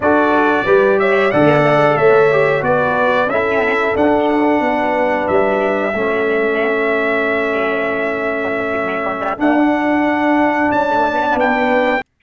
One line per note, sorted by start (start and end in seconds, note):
0.00 0.65 D4
0.00 0.66 F#4
0.00 0.64 A4
0.00 0.99 D5
0.64 1.32 G3
0.64 1.32 G4
0.64 0.97 B4
0.99 1.32 C#5
0.99 1.31 E5
1.31 1.96 D3
1.31 2.31 A4
1.31 1.97 D5
1.31 1.96 F#5
1.96 2.61 A3
1.96 2.63 C#5
1.96 2.62 E5
2.31 2.61 G4
2.61 3.26 B3
2.61 3.27 F#4
2.61 3.31 B4
2.61 3.29 D5
3.26 3.92 C#4
3.26 3.95 E4
3.26 4.62 A4
3.26 3.95 E5
3.95 4.60 D4
3.95 5.93 D4
3.95 5.27 F#5
4.60 5.26 B3
4.60 5.94 B4
5.27 5.94 G3
5.27 9.39 E5
5.94 9.38 A3
5.94 9.37 C#4
5.94 11.34 A4
9.37 12.01 D4
9.37 10.70 D4
9.37 10.71 F#5
10.71 11.35 C#4
10.71 11.37 A5
11.34 12.01 B3
11.34 12.00 B4
11.34 12.02 G5